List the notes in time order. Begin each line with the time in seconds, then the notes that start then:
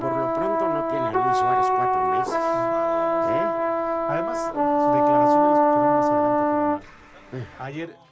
0.00 E4
1.13 F#4
2.30 E4
4.54 D4